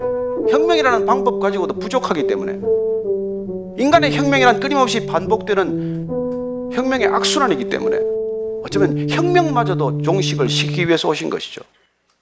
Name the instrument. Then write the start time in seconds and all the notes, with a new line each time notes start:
tuba
0.00 B3
0.43 A3
0.88 G3
1.75 F#3
2.17 G3
2.62 A3
3.03 G3
3.47 F#3
3.93 D3
4.34 G3
5.25 F#3
5.64 E3
6.08 B3
6.98 G3
7.79 A3
8.72 D3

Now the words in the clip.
혁명이라는 방법 가지고도 부족하기 때문에 인간의 혁명이란 끊임없이 반복되는 혁명의 악순환이기 때문에 어쩌면 혁명마저도 종식을 시키기 위해서 오신 것이죠.